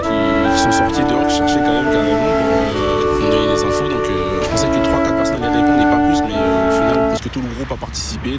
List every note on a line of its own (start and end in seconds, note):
0.00 0.91 C#4
0.00 1.34 E4
0.00 7.17 A4
0.00 0.44 E5
0.44 0.88 G5
0.91 1.83 D4
0.91 1.81 F#5
1.36 2.25 D4
1.83 2.72 A3
1.83 2.73 E5
2.26 2.70 C#4
2.70 4.51 D3
2.70 4.47 F#4
2.70 4.48 D5
4.47 5.38 C#4
4.47 5.36 E4
4.47 5.37 E5
5.38 6.28 D4
5.38 6.28 F#5
6.29 7.17 A3
6.29 7.17 C#4
6.29 7.17 E5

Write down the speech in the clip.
qui, qui sont sorties dehors, qui cherchaient quand même carrément pour, euh, pour donner des infos. Donc euh, je pensais que 3-4 personnes allaient répondre et pas plus, mais euh, au final, presque tout le groupe a participé.